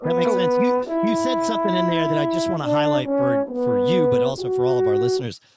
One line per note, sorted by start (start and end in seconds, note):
0.02 0.87 B3
0.87 2.60 E4
2.61 3.03 D4
3.03 3.46 C#4
3.48 4.35 B3
4.37 5.24 F#4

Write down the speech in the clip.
That makes so, sense. You you said something in there that i just want to highlight for for you but also for all of our listeners.